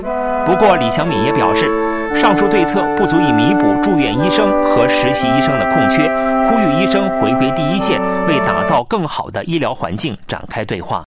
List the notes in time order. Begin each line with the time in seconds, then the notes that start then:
0.00 G#3 B3 B4 E5
1.03 A3 E4 A4 C#5
2.08 D3 D4 F#5
3.12 D4
4.12 B3 G4 D5
5.17 C4 E5
7.76 F#3 A4 D5
8.27 A3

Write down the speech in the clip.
不过，李祥敏也表示，上述对策不足以弥补住院医生和实习医生的空缺，呼吁医生回归第一线，为打造更好的医疗环境展开对话。